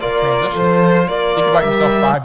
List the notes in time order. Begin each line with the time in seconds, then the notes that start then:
0.00 A#3 F4 A#4 D5
0.52 F3 A4 C5
1.07 A#3 A#4 D5
1.59 G3 G4 E5